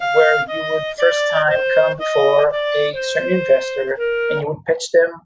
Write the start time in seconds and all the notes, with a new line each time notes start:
0.00 F5
0.47 D#5
0.97 D5
1.47 C5
1.98 D#5
2.50 D5
2.93 C5
3.96 A#4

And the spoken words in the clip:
Where you would first time come before a certain investor and you would pitch them